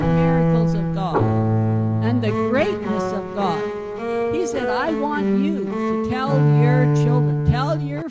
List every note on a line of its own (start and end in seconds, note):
0.00 1.14 E3
1.17 2.28 A2
2.28 2.56 A3
2.57 2.84 G#3
2.84 3.41 F#3
3.43 3.98 G#3
3.98 4.55 A#3
4.57 4.86 B3
4.86 5.14 A3
5.14 5.70 G3
5.70 6.27 A3
6.27 7.99 D3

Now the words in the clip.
the miracles of God and the greatness of God. He said, I want you to tell your children, tell your